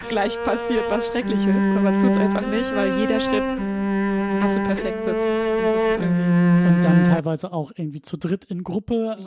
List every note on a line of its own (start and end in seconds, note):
0.01 1.21 A#3
1.22 2.41 G3
2.41 3.57 C4
3.57 4.77 G3
4.79 5.98 A3
5.98 7.18 F3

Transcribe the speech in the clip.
gleich passiert was Schreckliches. Aber tut's einfach nicht, weil jeder Schritt absolut perfekt sitzt. Und das ist irgendwie, Und dann teilweise auch irgendwie zu dritt in Gruppe Ja.